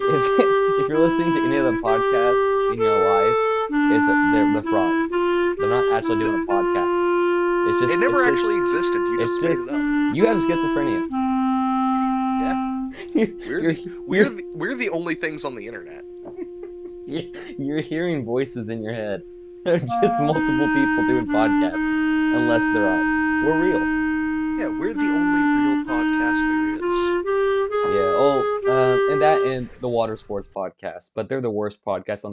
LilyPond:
\new Staff \with { instrumentName = "clarinet" } { \time 4/4 \tempo 4 = 65 g'4 e'4 g'4 a'4 | d'4 e'8 f'8 g'8 e'8 f'4~ | f'2~ f'8 d'8 e'4 | c'2 f'2~ |
f'1~ | f'4. ais8 dis'4 d'8 dis'8~ | dis'2. d'4 | dis'4 f'8 g'8 gis'4 g'4 | }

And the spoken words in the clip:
if if you're listening to any other podcast in your life it's they're the frauds they're not actually doing a podcast it's just it never it's just- actually existed. You just made just- it up. you have schizophrenia Yeah. We're you're, the, we're the, we're the only things on the internet. you're hearing voices in your head they're just multiple people doing podcasts unless they're us we're real Yeah, we're the only real podcast there is. Yeah. Oh, um, and that and the Water Sports podcast, but they're the worst podcast on